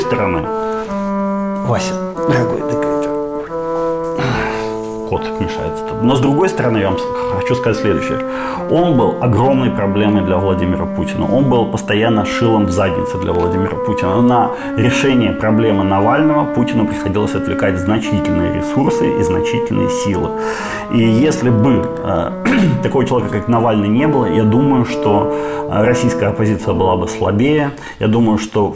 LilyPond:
\new Staff \with { instrumentName = "bassoon" } { \time 4/4 \tempo 4 = 70 b8 a8 g4 fis8 e8 d4 | e4 a,4 a2 | b4 c'4 f4 g4~ | g2 c'4 b8 a8 |
b4 cis'4 d'2 | cis'4 d'4 ais4 b8 a8 | gis8 fis8 e4 fis4 gis4 | a4 d4 e4 a,4 | }